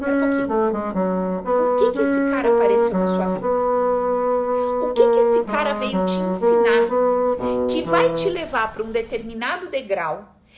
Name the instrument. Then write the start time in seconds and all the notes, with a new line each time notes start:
bassoon
0.00 C#4
0.48 A3
0.72 G#3
0.93 F#3
1.44 B3
1.94 C#4
2.42 A#3
2.92 F#3
3.40 B3
4.94 A#3
5.47 G#3
5.91 F#3
6.40 A#3
6.88 B3
7.38 B2
7.84 E3